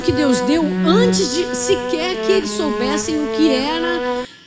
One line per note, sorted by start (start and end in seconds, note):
0.00 0.60 B3
0.60 1.20 F#3
1.20 2.11 B3
2.11 2.41 A3
2.43 3.03 G#3
3.03 3.64 A3
3.64 4.24 B3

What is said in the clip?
que Deus deu antes de sequer que eles soubessem o que era